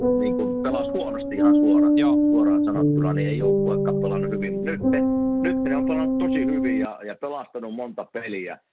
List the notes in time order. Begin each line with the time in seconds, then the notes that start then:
0.00 B3
0.68 C#4
1.37 D4
2.74 D3
3.40 G3
4.82 C4